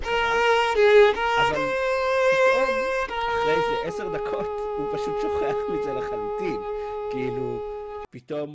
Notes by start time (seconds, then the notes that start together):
0.03 A#4
0.75 G#4
1.14 A#4
1.54 C5
3.08 A#4
3.86 G#4